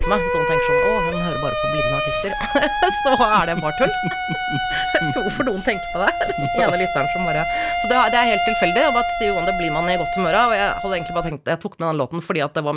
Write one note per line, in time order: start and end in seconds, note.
0.02 1.12 B4
1.12 2.25 D#5
2.27 3.40 G#5
3.41 5.67 F#5
5.70 11.31 F5